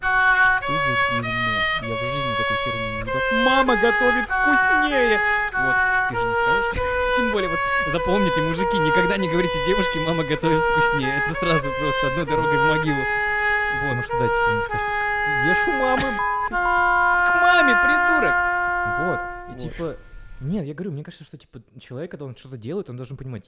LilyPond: \new Staff \with { instrumentName = "oboe" } { \time 4/4 \tempo 4 = 98 fis'4 cis''4 dis''4 cis''4~ | cis''4 c''4 gis'4 fis'4 | gis'4 fis'4 ais'4 b'4 | cis''4 b'4 ais'4 b'4~ |
b'4 ais'4 gis'8 cis''8 c''4 | ais'4 gis'2 ais'4 | gis'2. f'4~ | f'1 | }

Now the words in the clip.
что за дерьмо? Я в жизни такой херни не едал. Мама готовит вкуснее! Вот, ты же не скажешь? Тем более, вот запомните, мужики, никогда не говорите девушке, мама готовит вкуснее. Это сразу просто одной дорогой в могилу. Вот. Потому что, да, тебе скажут, «К- ешь у мамы, б***ь». К маме, придурок! Вот. И Вот. типа... Нет, я говорю, мне кажется, что типа человек, когда он что-то делает, он должен понимать,